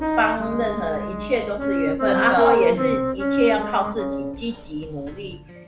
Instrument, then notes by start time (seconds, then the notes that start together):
bassoon
0.00 D#4
0.38 G#3
1.56 C#4
1.98 C4
2.35 A#3
2.75 C4
3.17 C#4
3.57 G#3
3.94 C#3